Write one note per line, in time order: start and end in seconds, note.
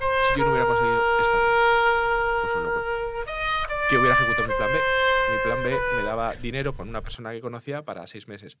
0.00 0.38 C5
0.38 3.26 A#4
3.26 3.67 D#5
3.68 4.48 D5
4.48 5.70 C5
5.70 6.12 B4